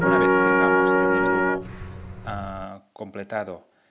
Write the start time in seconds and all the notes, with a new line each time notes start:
0.00 F#3 C#4 F#4 A#4